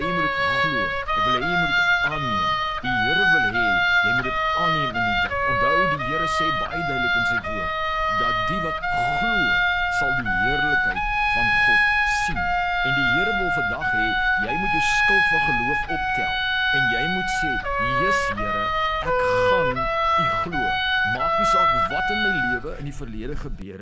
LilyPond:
\new Staff \with { instrumentName = "oboe" } { \time 4/4 \tempo 4 = 85 cis''4. dis''8 f''4 dis''4 | fis''4 f''4 dis''4 f''8 cis''8~ | cis''8 dis''4 f''4 dis''4.~ | dis''8 f''2 fis''4 gis''8~ |
gis''4. f''2 fis''8~ | fis''8 gis''2 fis''4.~ | fis''4 cis''4 dis''4 b'4 | e''4 fis''4 e''4 fis''4 | }